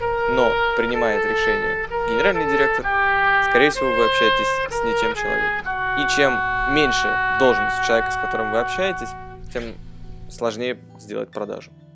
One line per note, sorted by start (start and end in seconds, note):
0.00 0.93 A#4
0.93 1.87 A4
1.90 2.33 A#4
2.33 2.80 A4
2.83 3.75 G4
3.75 4.68 C5
4.70 5.15 A#4
5.15 5.62 G#4
5.64 9.39 F#4